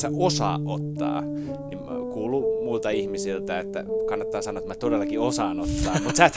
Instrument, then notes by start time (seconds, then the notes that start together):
tuba
0.00 D3
0.95 D4
1.46 C#4
1.89 B3
2.38 A3
2.89 G3
3.86 A3
4.82 D4